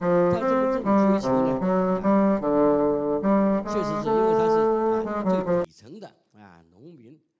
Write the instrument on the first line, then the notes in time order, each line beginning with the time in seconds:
bassoon
0.01 F3
0.39 C4
0.84 G3
1.21 C3
1.60 F#3
2.02 G3
2.40 D3
3.21 G3
3.64 G#3
4.04 A3
5.04 G#3
5.23 F#3
5.45 F3